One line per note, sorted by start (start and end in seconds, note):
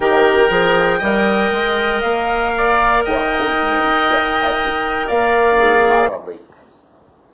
0.00 0.50 D#3
0.00 0.49 G4
0.00 0.98 A#4
0.00 2.01 G5
0.49 1.00 F3
0.49 1.00 G#4
0.98 1.51 G3
0.98 5.57 A#4
0.98 2.51 D#5
1.51 2.02 G#3
2.01 3.04 A#3
2.01 3.03 F5
2.57 3.04 D5
3.04 5.10 D#4
3.04 5.07 D#5
3.04 5.08 G5
5.07 6.09 A#3
5.07 6.09 D5
5.07 6.09 F5
5.57 6.08 G#4